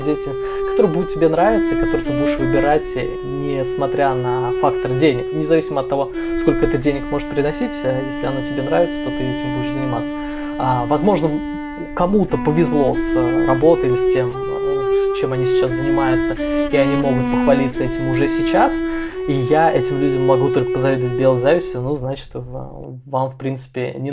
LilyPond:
\new Staff \with { instrumentName = "viola" } { \time 4/4 \tempo 4 = 88 g'2 e'4 d'8 e'8 | fis'1~ | fis'4 e'4 d'2~ | d'1~ |
d'2 b4 e'4 | fis'4 g'4. fis'8 e'4 | d'8 cis'8 b4 e'2 | fis'1 | }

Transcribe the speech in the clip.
деятельность, которая будет тебе нравиться и которую ты будешь выбирать, несмотря на фактор денег. Независимо от того, сколько это денег может приносить, э, если оно тебе нравится, то ты этим будешь заниматься. А, возможно, кому-то повезло с э, работой или с тем, э, чем они сейчас занимаются, и они могут похвалиться этим уже сейчас, и я этим людям могу только позавидовать белой завистью, ну, значит, вам, в принципе, не